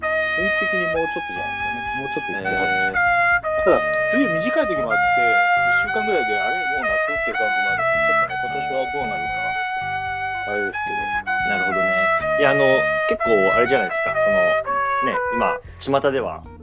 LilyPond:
\new Staff \with { instrumentName = "trumpet" } { \time 4/4 \tempo 4 = 123 dis''2 gis''2~ | gis''4 fis''4 f''4 dis''4~ | dis''2 f''2 | fis''2 dis''8 e''8 fis''4 |
e''4 fis''2.~ | fis''2 gis''4 fis''4 | e''4 dis''2 e''4 | fis''8 e''8 dis''4 cis''4 b'4 | }